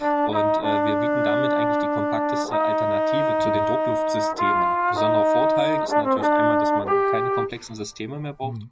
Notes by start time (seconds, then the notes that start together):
0.00 D4
0.31 D#4
0.62 D4
2.51 D#4
4.37 F4
4.96 D#4
5.90 D4
6.04 C4
6.21 D4
6.87 G4